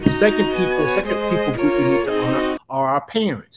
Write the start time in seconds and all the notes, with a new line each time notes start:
0.00 D#4 F#4 D#5 A#5
0.52 B3 G#5
0.77 C#5
1.02 G#3 G#4 C5 D#5
1.56 A#3 F4 A#4 C#5
2.03 C4 D#4 G#4 D#5
2.31 F#4